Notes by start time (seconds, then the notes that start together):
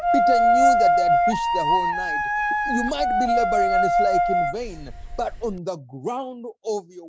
0.00 F5
1.30 A#5
1.92 G#5
2.96 F#5
3.26 F5